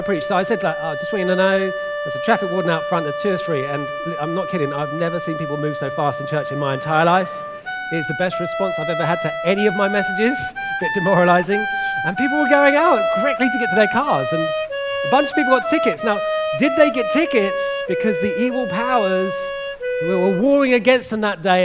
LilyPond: \new Staff \with { instrumentName = "clarinet" } { \time 4/4 \tempo 4 = 94 d''1~ | d''1~ | d''1 | fis''4 e''2 fis''4~ |
fis''8 g''8 a''4 g''4 fis''4 | e''4 fis''4 dis''4 cis''4 | fis''8 e''8 dis''4 e''8 dis''8 cis''4 | b'4 cis''2 b'4 | }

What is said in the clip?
preached. So I said, like, oh, just want you to know, there's a traffic warden out front, there's two or three. And I'm not kidding, I've never seen people move so fast in church in my entire life. It's the best response I've ever had to any of my messages, a bit demoralizing. And people were going out correctly to get to their cars. And a bunch of people got tickets. Now, did they get tickets because the evil powers were warring against them that day